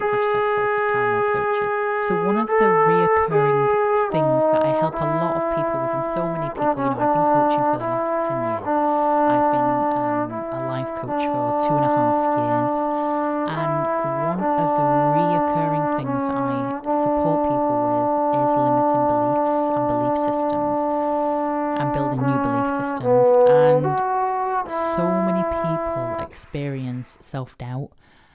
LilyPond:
\new Staff \with { instrumentName = "trombone" } { \time 4/4 \tempo 4 = 73 gis'2. a'4 | gis'4 dis'4 e'2 | d'16 cis'16 d'4 e'4 d'4.~ | d'8 e'4 d'2~ d'8~ |
d'8 e'4 d'2 cis'8~ | cis'8 d'2.~ d'8~ | d'2. cis'4 | b4 fis'4 e'2 | }